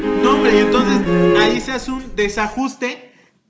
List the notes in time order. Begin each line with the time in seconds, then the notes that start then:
0.00 G#3 C4 D#4 G#4
0.77 G3
1.04 F3 F4 G#4 C#5
1.33 D#3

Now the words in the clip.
No, hombre, y entonces ahí se hace un desajuste